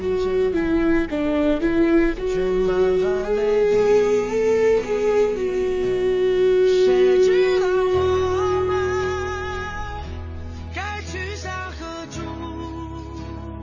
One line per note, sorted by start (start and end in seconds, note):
0.00 0.53 F#4
0.53 1.07 E4
1.10 1.60 D4
1.60 2.14 E4
2.18 3.23 F#4
3.23 4.30 G#4
4.30 4.83 A4
4.84 5.36 G#4
5.36 9.64 F#4